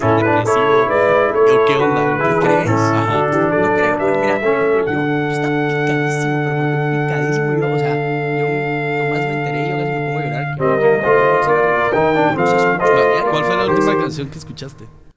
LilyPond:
<<
  \new Staff \with { instrumentName = "trumpet" } { \time 4/4 \tempo 4 = 136 a'8 b'8 cis''4 d''4 cis''4 | b'2 a'2 | d''4 e''2 fis''4~ | fis''1~ |
fis''4~ fis''16 f''2~ f''8.~ | f''1 | dis''2 d''4 g''4 | f''4 dis''4 d''4 c''4 | }
  \new Staff \with { instrumentName = "horn" } { \time 4/4 e'4 a'4 b'4 a'4~ | a'4 gis'4 e'4 fis'8 g'8 | a'4 b'4 a'2~ | a'1~ |
a'1~ | a'1 | ais'4 c''4 ais'2 | a'4 c''4 ais'2 | }
  \new Staff \with { instrumentName = "trombone" } { \time 4/4 cis'8 d'8 e'2. | fis'4 e'8 d'8 cis'4 d'4~ | d'2 cis'4 d'4~ | d'1~ |
d'1~ | d'1 | c'8 ais8 f'2 dis'8 d'8 | c'4 f'2 g'4 | }
  \new Staff \with { instrumentName = "tuba" } { \time 4/4 a,4 a4 gis4 a4 | d4 e4 a,4 d8 e8 | fis4 g4 a4 d4~ | d1~ |
d1~ | d1 | g4 a4 ais4 dis4 | f4 a4 ais4 dis4 | }
>>